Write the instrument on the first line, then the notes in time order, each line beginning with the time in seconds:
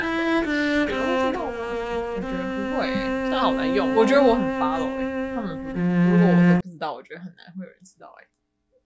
cello
0.00 E4
0.45 D4
0.89 C4
1.35 A#3
2.22 C4
5.75 F3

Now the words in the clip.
有人会知道吗？我觉得不会诶、欸，这好难用、哦。我觉得我很 follow 他们不，如果我都不知道，我觉得很难会有人知道诶、欸。